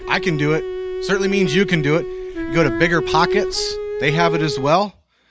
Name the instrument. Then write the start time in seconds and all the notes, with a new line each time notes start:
viola
0.00 F#4
2.35 E4
2.92 F#4
3.53 G#4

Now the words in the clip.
I can do it. Certainly means you can do it. You go to Bigger Pockets, they have it as well.